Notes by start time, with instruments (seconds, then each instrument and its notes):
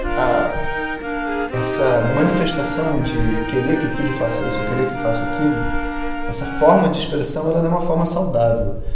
0.00 cello D4, clarinet F4 F5, violin A#4
0.50 cello D#4, clarinet D#4 G5
1.01 cello A#3, clarinet D4 F5
1.25 violin G#4
1.49 cello C4, clarinet D#4 D#5, violin G4
1.75 cello A#3
1.98 cello G#3, violin C5, clarinet F5
2.48 cello A#3, clarinet D4, violin A#4
2.96 cello D#3, clarinet D#4 G5
3.44 cello D#4
3.73 cello D4
3.92 cello C4, violin C5
4.21 cello A#3
4.39 cello G#3, clarinet F5
4.92 cello A#3, clarinet D4, violin A#4
6.35 clarinet C#4 F#5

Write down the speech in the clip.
a, essa manifestação de querer que o filho faça isso, querer que faça aquilo, essa forma de expressão ela é uma forma saudável.